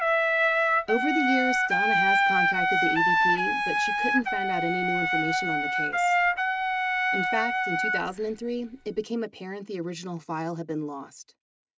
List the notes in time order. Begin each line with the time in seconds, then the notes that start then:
0.00 E5
0.88 F#5
1.69 G5
2.54 F#5
2.96 A5
3.36 G#5
4.25 F#5
5.92 F5
6.36 F#5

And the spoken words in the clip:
Over the years, Donna has contacted the ADP, but she couldn't find out any new information on the case. In fact, in 2003, it became apparent the original file had been lost.